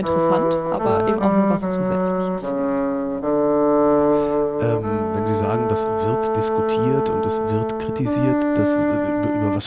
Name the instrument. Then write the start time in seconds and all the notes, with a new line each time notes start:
bassoon
0.02 E3
0.78 A3
1.19 G3
1.61 F#3
2.41 C#3
3.21 D3
4.81 A3
8.03 D4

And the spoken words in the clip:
Interessant, aber ja. eben auch nur was Zusätzliches, ja. Ähm, wenn Sie sagen, das wird diskutiert und es wird kritisiert, das, über, über, was